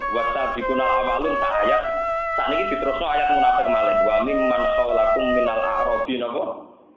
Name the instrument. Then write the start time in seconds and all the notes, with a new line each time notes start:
flute
0.00 C#5
0.60 C5
1.22 C#5
1.51 D#5
1.82 E5
3.06 F#5
3.63 E5
4.25 D#5
4.87 E5
5.17 D#5
5.45 C#5